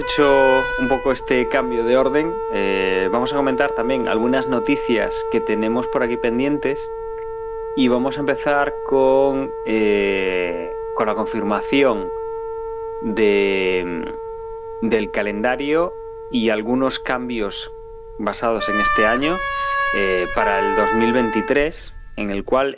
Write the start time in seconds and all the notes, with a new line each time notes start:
0.00 B4
1.18 A4
18.58 D5
19.21 C#5
20.38 A4